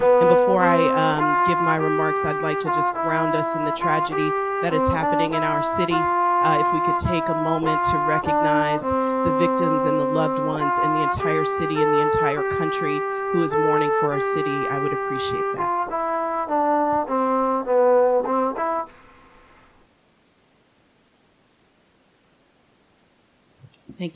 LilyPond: \new Staff \with { instrumentName = "trombone" } { \time 4/4 \tempo 4 = 102 b4 c'4 f'4 g'4~ | g'8 f'8 e'4. f'8 g'4 | c'8 d'8 e'4 f'2 | e'4 f'4 d'4 c'4~ |
c'2 f'4 g'4 | a'4 g'2 a'4 | g'2~ g'8 f'8 e'4 | d'4 c'4 b4 c'8 e'8 | }